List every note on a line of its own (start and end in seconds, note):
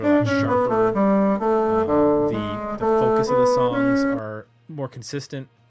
0.02 0.25 D4
0.25 0.47 C#4
0.47 0.68 B3
0.68 0.92 A3
0.94 1.39 G3
1.39 1.85 A3
1.86 2.32 D3
2.32 2.78 G#3
2.79 3.26 A3
3.26 3.70 B3
3.70 4.17 C#4